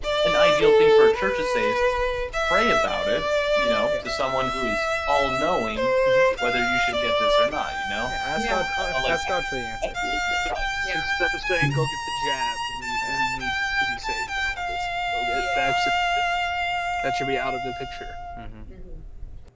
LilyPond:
\new Staff \with { instrumentName = "violin" } { \time 4/4 \tempo 4 = 104 d''4 a'4 b'2 | e''4 d''2 e''4~ | e''2 c''4 f''4 | d''4 g''2.~ |
g''4~ g''16 f''4 g''4. gis''16~ | gis''16 ais''2 a''4 g''8.~ | g''16 a''8 g''8 f''2~ f''8.~ | f''1 | }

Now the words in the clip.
an ideal thing for a church to say is pray about it. You know, Yeah. to someone who is all knowing Mhm. whether you should get this or not. You know, yeah, ask Yeah. God. uh, Like- ask God for the answer. That feels nice. Yeah. Instead of saying go get the jab, we Yeah. we need to be safe and all this, and go get Yeah. vaccinated. That should be out of the picture. hmm Mhm.